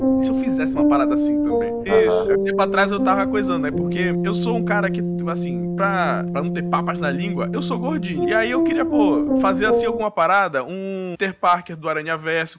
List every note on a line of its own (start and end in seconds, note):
0.00 0.74 C4
0.75 1.49 D4
1.49 1.86 A#3
1.89 2.25 A3
2.25 2.97 G3
2.97 3.71 C4
3.73 8.16 F3
8.16 8.52 F4
8.52 8.89 E4
8.89 9.26 D4
9.27 9.64 C4
9.66 10.02 A#3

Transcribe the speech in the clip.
E se eu fizesse uma parada assim também? E Aham. um tempo atrás eu tava coisando, né? Porque eu sou um cara que, assim, pra, pra não ter papas na língua, eu sou gordinho. E aí eu queria, pô, fazer assim alguma parada, um Ter Parker do Aranha Verso,